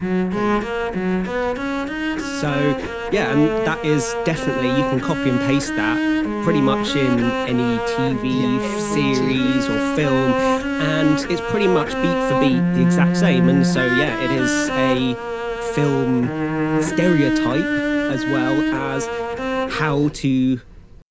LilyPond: \new Staff \with { instrumentName = "cello" } { \time 4/4 \tempo 4 = 96 fis8 gis8 ais8 fis8 b8 cis'8 dis'8 cis'8 | c'8 ais8 a4 ais4 c'4 | cis'4 dis'4 gis4 cis'8 c'8 | ais4 gis2 cis'4 |
c'4 cis'4 ais4 c'4 | f2 f'8 e'8 d'8 c'8 | ais2 dis4 dis'4 | d'4 dis'4 ais4 c'8 ais8 | }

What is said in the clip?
fade out. So yeah, and that is definitely you can copy and paste that pretty much in any TV Yeah, series TV, or yeah. film, and it's pretty much beat for beat the exact same. And so yeah, it is a film stereotype as well as how to